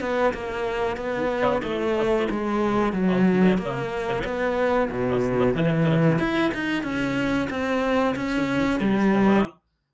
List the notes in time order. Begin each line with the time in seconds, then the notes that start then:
0.00 B3
0.33 A#3
0.96 B3
1.62 A3
2.30 G#3
2.92 F#3
3.58 A#3
4.24 B3
4.90 B2
5.54 E3
6.18 E4
6.54 D#4
6.83 C#4
7.50 C4
8.15 C#4
8.80 G3